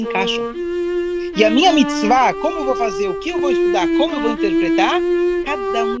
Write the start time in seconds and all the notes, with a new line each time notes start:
0.03 A#3
0.54 F4
1.33 D#4
1.63 D4
2.19 G4
3.29 F4
3.80 E4
4.09 D4
4.37 E4
4.89 F4
5.47 G4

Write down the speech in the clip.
encaixam. E a minha mitzvah, como eu vou fazer, o que eu vou estudar, como eu vou interpretar, cada um